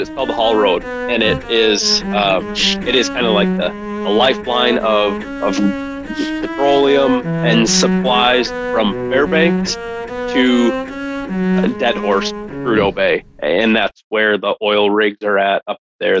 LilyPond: \new Staff \with { instrumentName = "cello" } { \time 4/4 \tempo 4 = 149 dis'8 d'8 c'4 b4 c'8 ais8~ | ais8 gis8 g8 dis8 gis8 g8 cis'4 | fis4 gis2 a4 | gis4 cis'2 dis'4 |
e'4 b4 e4 fis4 | gis8 ais8 b4 b,4 fis4 | ais4 b4 c'4 cis'4 | fis4 gis2 cis4 | }